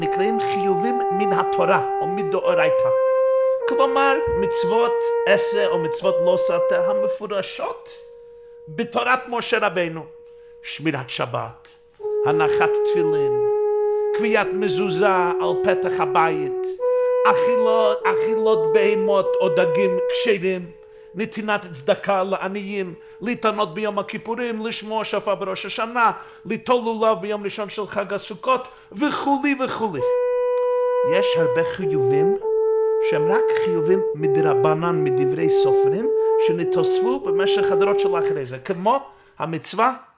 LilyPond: \new Staff \with { instrumentName = "horn" } { \time 4/4 \tempo 4 = 50 g'2 c''4 ais'4~ | ais'4 c''4 ais'2~ | ais'2 gis'2 | fis'2 b'4 a'4 |
b'4 a'2.~ | a'1~ | a'4 b'4. g'8 a'4~ | a'8 g'8 fis'8 g'8 a'8 fis'8 g'4 | }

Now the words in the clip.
נקראים חיובים מן התורה או מדאורייתא. כלומר מצוות עשה או מצוות לא סתה המפורשות בתורת משה רבנו. שמירת שבת, הנחת תפילין, קביעת מזוזה על פתח הבית, אכילות, אכילות בהמות או דגים כשרים, נתינת צדקה לעניים, להתענות ביום הכיפורים, לשמוע שפה בראש השנה, ליטול לולב ביום ראשון של חג הסוכות וכולי וכולי. יש הרבה חיובים שהם רק חיובים מדרבנן, מדברי סופרים, שנתוספו במשך הדורות של אחרי זה, כמו המצווה,